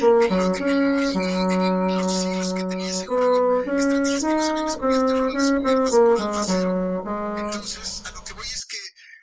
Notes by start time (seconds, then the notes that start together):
0.00 A#3
0.29 F#3
0.58 C#4
1.13 F#3
3.07 B3
3.65 C#4
4.21 D#4
4.80 C4
5.32 C#4
5.63 C4
5.91 A#3
6.18 G#3
6.46 F#3
7.04 G#3